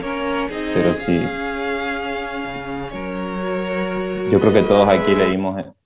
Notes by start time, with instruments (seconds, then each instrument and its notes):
0.00 cello A#3, viola C#4, violin A#4 C#5
0.48 cello C4, viola D#4, violin G#4 D#5
0.95 viola C#4, cello C#4, violin F5
2.44 cello C#3
2.90 cello F#3, violin A#4 C#5
3.40 viola F#4
4.35 cello B3, violin B4 D#5
4.63 cello A#3
4.86 cello G#3, viola G#4, violin E5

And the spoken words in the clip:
pero sí. Yo creo que todos aquí leímos,